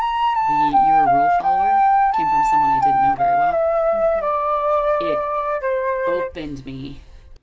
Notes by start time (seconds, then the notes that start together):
0.00 A#5
0.34 A5
0.72 G5
1.06 F5
1.42 G5
2.11 A5
2.81 G5
3.17 F5
3.51 E5
4.21 D5
5.61 C5